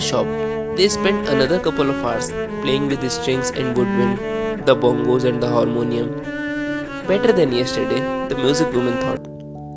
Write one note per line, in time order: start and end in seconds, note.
0.00 0.83 A3
0.83 1.24 G#3
1.24 1.45 A3
1.46 1.66 B3
1.66 2.07 C#4
2.08 2.29 B3
2.30 2.48 A3
2.48 2.90 G#3
2.92 3.32 A#3
3.32 3.52 B3
3.55 3.75 A3
3.75 4.16 G3
4.16 4.58 A3
4.59 6.23 D3
6.23 6.86 D4
6.87 7.05 C#4
7.05 7.46 B3
7.52 8.31 C4
8.31 8.73 B3
8.75 9.17 C4